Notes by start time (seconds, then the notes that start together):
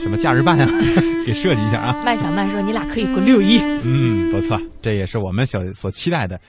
0.00 E4
1.27 D4
2.99 C4
3.39 D4
3.83 E4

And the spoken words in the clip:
什么假日办啊？给设计一下啊！麦小曼说：“你俩可以过六一。”嗯，不错，这也是我们小所期待的。